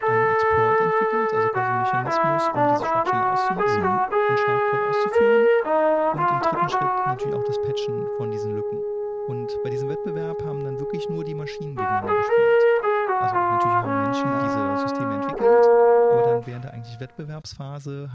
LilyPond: \new Staff \with { instrumentName = "trombone" } { \time 4/4 \tempo 4 = 117 a'2. fis'4 | e'4 d'8 e'8 fis'4 gis'8 fis'8 | gis'2 ais'4 dis'4 | f'8 e'16 f'16 fis'4 gis'2~ |
gis'1~ | gis'2. fis'8 gis'8 | ais'4 gis'8 fis'8 f'4 cis'4~ | cis'2 ais2 | }